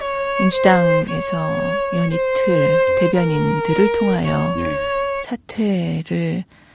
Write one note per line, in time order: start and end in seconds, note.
0.00 0.51 C#5
0.51 1.04 C5
1.07 2.10 C#5
2.10 3.13 C5
3.13 4.18 A#4
4.23 5.25 C#5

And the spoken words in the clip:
민주당에서 연 이틀 대변인들을 통하여 예. 사퇴를